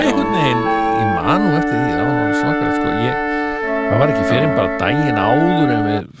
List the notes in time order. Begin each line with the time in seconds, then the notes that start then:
0.00 A3 E4 C#5 A5
0.64 G5
1.19 D4 A4 F#5
3.61 A3 C#4 E5
4.81 D4 F#5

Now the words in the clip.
Já. einhvern veginn ég man nú eftir því, það var nú alveg svakalegt sko. það var ekki fyrir Já. bara daginn áður en við